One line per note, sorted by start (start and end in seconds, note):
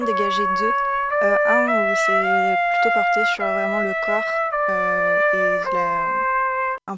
0.00 1.11 C#5
1.11 1.67 D5
1.67 2.23 E5
2.23 3.36 F5
3.39 4.51 E5
4.51 5.64 D5
5.65 6.78 C5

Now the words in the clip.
dégagé deux. Euh, un où c'est plutôt porté sur vraiment le corps et la, un